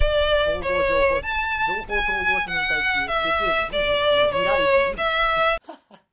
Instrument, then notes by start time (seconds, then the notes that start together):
violin
0.00 D5
0.62 C#5
1.22 A5
1.89 G#5
2.47 F#5
3.07 E5
3.72 D5
4.31 C#5
4.97 E5